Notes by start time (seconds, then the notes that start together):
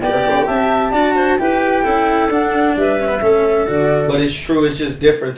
0.00 B3 G4 D5 G5
0.46 C4 E5 A5
0.91 D4 F#4 D5
1.15 C5
1.38 E4 G4 B4 G5
1.83 C#4 E4 A4
2.29 D4 F#5
2.76 G3 B4 E5
3.00 C#4
3.08 B3
3.21 A3 C#4 A4
3.66 D3 F#4 D5